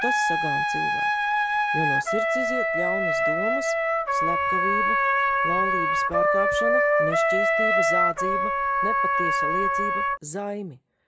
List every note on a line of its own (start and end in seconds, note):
0.00 2.03 G#5
2.05 4.06 E5
4.06 6.10 C#5
6.12 7.11 D5
7.11 8.13 E5
8.16 10.17 C#5